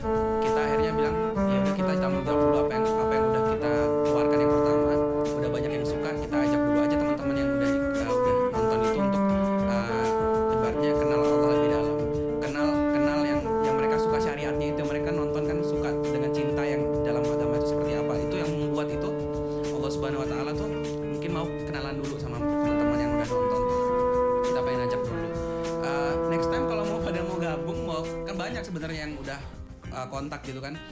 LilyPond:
\new Staff \with { instrumentName = "bassoon" } { \time 4/4 \tempo 4 = 67 a4. g8 fis8 d8 a4 | d2. d'4 | cis'4 b8 a8 g4 a4 | d2 d'4 a4 |
d1~ | d1~ | d4 d'4 b2 | e1 | }